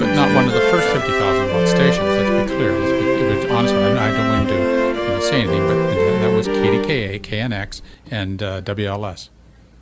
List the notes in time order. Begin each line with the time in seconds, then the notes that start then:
0.00 G3 D4 B4 G5
0.49 A3 A4 C5 F5
0.74 B3 D5
0.95 G4 E5
1.02 C4
1.22 C5
1.47 F3 A4 D5
1.95 G3 G4 B4
2.26 F4
2.44 C3 E4 G4 C5
3.47 G3 B3 D5
3.97 C4 E5
4.44 A3 F4 C5
4.94 A#3 D5
5.45 E3 G4 C5
5.95 F#3 A3 A4
6.43 G3 D4 G4 A#4